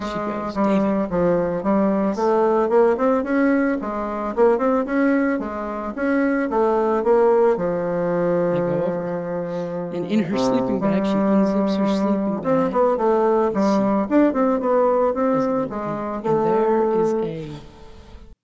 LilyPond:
\new Staff \with { instrumentName = "bassoon" } { \time 4/4 \tempo 4 = 111 gis4 g4 f4 g4 | a4 ais8 c'8 cis'4 gis4 | ais8 c'8 cis'4 gis4 cis'4 | a4 ais4 f2~ |
f2. c4 | g2. c'8 b8 | a4 g4 d'8 c'8 b4 | c'4 gis4 a2 | }